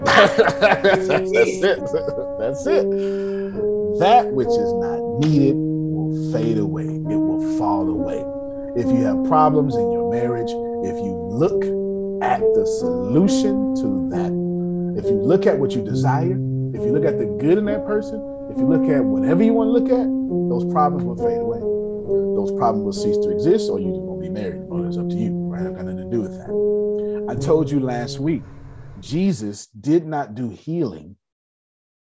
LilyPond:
\new Staff \with { instrumentName = "tuba" } { \time 4/4 \tempo 4 = 68 cis'4 fis4 cis'4 g4 | gis4 ais4 dis2 | dis'4 cis'4 c'4 ais4~ | ais4 g4 a8 b8 c'4 |
f4 g4 c4 gis4 | cis'4 c'2 f4 | ais8 gis8 g4 gis4 fis4 | f4 fis4 gis4 cis4 | }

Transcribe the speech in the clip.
That's it. That's it. That which is not needed will fade away. It will fall away. If you have problems in your marriage, if you look at the solution to that, if you look at what you desire, if you look at the good in that person, if you look at whatever you want to look at, those problems will fade away. Those problems will cease to exist, or you just won't be married anymore. It's up to you, right? I've got nothing to do with that. I told you last week, Jesus did not do healing